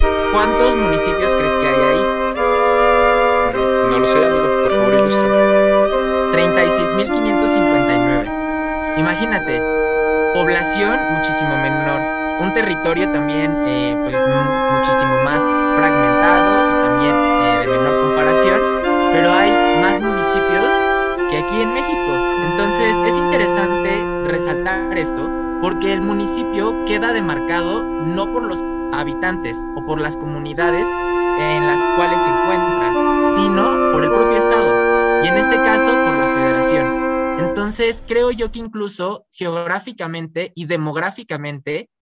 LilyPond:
<<
  \new Staff \with { instrumentName = "violin" } { \time 4/4 \tempo 4 = 51 dis''2 f''4 dis''4 | d''4 dis''4 f''4 g''4~ | g''1 | gis''4 g''4. f''8 dis''4 |
f''4 g''4 a''2~ | a''4 g''2.~ | g''2 a''2~ | a''4 g''2. | }
  \new Staff \with { instrumentName = "flute" } { \time 4/4 ais'4 c''4 d''4 c''4 | b'4 c''4 ais'2~ | ais'1 | c''4 d''2 c''4~ |
c''8 ais'8 c''2.~ | c''1~ | c''1 | d''2 c''2 | }
  \new Staff \with { instrumentName = "clarinet" } { \time 4/4 g'2 gis'4 g'4~ | g'2 f'4 dis'4~ | dis'1~ | dis'4 d'2 g'4 |
f'4 g'4 f'2~ | f'4 e'2.~ | e'2 f'2~ | f'2 e'2 | }
  \new Staff \with { instrumentName = "bassoon" } { \time 4/4 dis'4 c'4 b4 c'4 | g4 c'4 d'4 dis'4 | dis4 dis'2 d'4 | c'4 b2 c'4 |
d'4 e'4 f'4 f4~ | f4 c'2.~ | c'2 f'4 e'4 | d'8 c'8 ais4 c'2 | }
>>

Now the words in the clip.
¿cuántos municipios crees que hay ahí? Mm, no lo sé, amigo. Por favor, ilústrame. 36.559. Imagínate, población muchísimo menor, un territorio también eh, pues muchísimo más fragmentado y también eh, de menor comparación, pero hay más municipios que aquí en México. Entonces, es interesante resaltar esto porque el municipio queda demarcado no por los habitantes o por las comunidades en las cuales se encuentran, sino por el propio Estado y en este caso por la federación. Entonces, creo yo que incluso geográficamente y demográficamente,